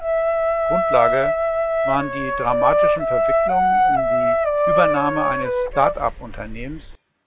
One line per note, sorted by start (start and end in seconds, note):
0.00 1.97 E5
1.97 2.47 C#5
2.48 2.98 D5
2.99 3.48 E5
3.48 3.96 F#5
3.96 4.45 E5
4.45 4.94 D5
4.94 5.43 C#5
5.43 5.68 B4
5.73 5.81 C#5
5.81 5.93 D5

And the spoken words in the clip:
Grundlage waren die dramatischen Verwicklungen um die Übernahme eines Start-up-Unternehmens,